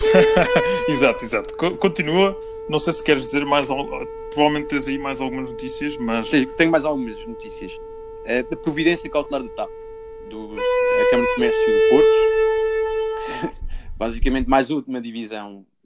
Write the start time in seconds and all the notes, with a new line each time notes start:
0.01 A4
0.44 B4
1.28 A4
10.57 B4
11.39 A4